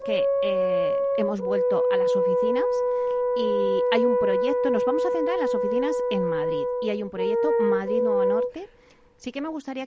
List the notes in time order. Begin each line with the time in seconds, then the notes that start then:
0.00 C#5
1.39 B4
7.15 A#4
7.84 B4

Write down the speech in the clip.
que eh, hemos vuelto a las oficinas y hay un proyecto, nos vamos a centrar en las oficinas en Madrid y hay un proyecto Madrid Nuevo Norte Sí que me gustaría